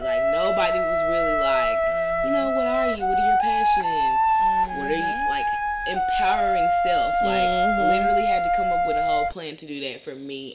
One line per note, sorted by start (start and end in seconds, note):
0.00 2.96 E5
2.99 3.40 F#5
3.40 3.82 G#5
3.82 4.67 A5
4.67 5.93 G#5
5.93 6.36 F#5
6.36 9.31 F5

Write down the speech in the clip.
Like nobody was really like, you know, mm-hmm. what are you? What are your passions? What are you like empowering self? Like literally had to come up with a whole plan to do that for me